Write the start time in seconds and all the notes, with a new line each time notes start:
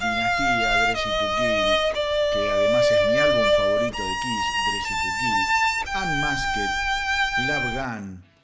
0.00 F5
0.94 D#5
1.94 D5
3.93 A#5
4.84 A5
5.86 G5